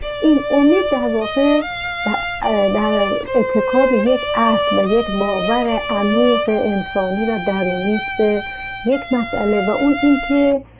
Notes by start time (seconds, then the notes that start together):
0.02 D5
1.21 D#5
1.61 F5
2.43 D5
3.26 C5
4.05 D5
4.86 D#5
5.68 D5
6.48 G5
8.92 F5